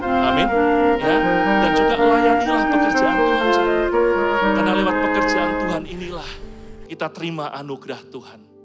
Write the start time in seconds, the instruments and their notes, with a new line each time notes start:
0.00 clarinet C4, bassoon F4, oboe C5, flute F5
0.48 bassoon A#3, clarinet D4, oboe A#4
0.98 bassoon D#3, clarinet D#4, flute G5
1.22 bassoon F3
1.44 bassoon G3
1.70 bassoon D#3
1.94 bassoon A#3, clarinet D4, flute F5
2.44 bassoon D#4, clarinet D#4, flute G5
2.68 bassoon D4
2.92 bassoon C4, oboe C5
3.15 bassoon A#3
3.38 bassoon A3, clarinet F4, flute F5
3.65 flute D#5
3.91 bassoon A#3, oboe A#4, flute C#5
4.14 bassoon G#3
4.39 bassoon G3, clarinet D#4
4.85 bassoon G#3, oboe G#4, flute C5